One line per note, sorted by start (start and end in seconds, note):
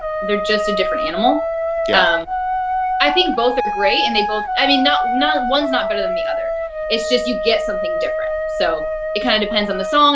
0.00 1.11 D#5
1.12 2.23 E5
2.24 3.35 F#5
3.35 4.45 G#5
4.45 5.57 F#5
5.58 6.68 E5
6.68 10.01 D#5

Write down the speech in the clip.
They're just a different animal. Yeah. Um, I think both are great and they both I mean not not one's not better than the other. It's just you get something different. So it kind of depends on the song.